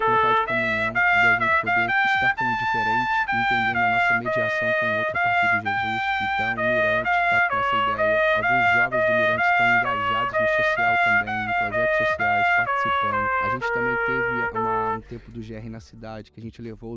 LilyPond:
\new Staff \with { instrumentName = "trumpet" } { \time 4/4 \tempo 4 = 128 a'4 e''4 f''4 e''8 f''8 | g''4 a''2 g''4 | f''4 dis''2 f''4 | g''2 dis''4 f''4 |
cis''4 dis''4 f''4 dis''4 | f''4 cis''4 dis''4 f''4 | fis''8 f''8 dis''4 f''4 cis''4 | c''4 ais'2 a'4 | }